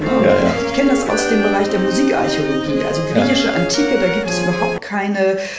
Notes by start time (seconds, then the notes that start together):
0.00 A3 C4 C5 F5
0.52 A#3 C#4 A#4
0.80 G#4
1.06 B3 D4 G4 G5
1.58 C4 D#4 D#5
2.65 G#3 G#4 C5
3.17 C#4 C#5 F5
3.73 A#3 A#4 F#5
4.23 F3 G#4 G#5
4.51 C5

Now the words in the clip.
Ne? Ja, ja. Ich kenne das aus dem Bereich der Musikarchäologie, also griechische ja. Antike, da gibt es überhaupt keine